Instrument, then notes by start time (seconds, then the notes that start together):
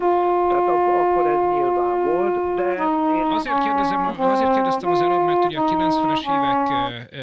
saxophone
0.00 F4
2.76 D#4
3.43 C#4
4.15 C4
4.81 F4
5.52 D#4
6.21 C#4